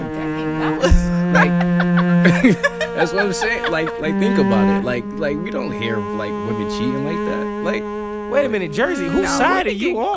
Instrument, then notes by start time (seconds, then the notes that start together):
cello
0.00 D#3
0.82 F3
2.43 A#3
4.04 G3
4.81 G#3
8.83 C#4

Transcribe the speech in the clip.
Dang, that was like That's what I'm saying. Like, like think about it. Like, like we don't hear of like women cheating like that. Like, Wait a minute, Jersey. Whose No, side are you on?